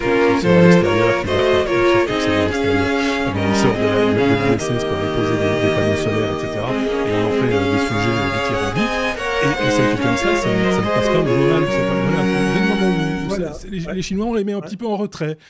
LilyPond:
<<
  \new Staff \with { instrumentName = "violin" } { \time 4/4 \tempo 4 = 144 ais'4 c''4 cis''4 dis''4 | cis''4 dis''4 f''2 | dis''2 f''4 dis''4~ | dis''1~ |
dis''2 f''2~ | f''8 fis''8 gis''4 fis''2 | f''4 dis''2 cis''4~ | cis''4 fis''2. | }
  \new Staff \with { instrumentName = "violin" } { \time 4/4 f'4 a'4 ais'4 c''4 | ais'4 gis'2. | ais'4 gis'2 g'4~ | g'1 |
gis'2. cis''4~ | cis''4 dis''4 cis''4 c''4 | cis''4. c''16 ais'16 c''4 gis'4 | ais'1 | }
  \new Staff \with { instrumentName = "viola" } { \time 4/4 cis'4 f'2 fis'4 | f'4 dis'4 cis'2~ | cis'4 c'4 cis'8 c'8 ais4~ | ais1 |
c'8 cis'8 dis'8 c'8 cis'4 gis'4~ | gis'2 ais'4 dis'4 | cis'8 f'8 ais'4 gis'8 fis'8 f'4 | cis'1 | }
  \new Staff \with { instrumentName = "cello" } { \time 4/4 ais4 f4 ais4 a4 | ais4 c'4 cis'2 | g4 gis4 cis4 dis4~ | dis1 |
gis8 ais8 c'8 gis8 cis'4 cis4 | cis'4 c'4 ais4 gis4 | ais8 gis8 fis4 gis4 cis4 | fis1 | }
>>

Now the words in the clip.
qui sort à l'extérieur, qui va, enfin, il sort forcément à l'extérieur, mais il sort de la de, l'ISS pour aller poser des, des, panneaux solaires, etc. Et on en fait des sujets dithyrambiques. Et un selfie comme ça, ça ne, ça ne passe pas au journal. Voilà, dès le moment où, les, Chinois, on les met un petit peu en retrait.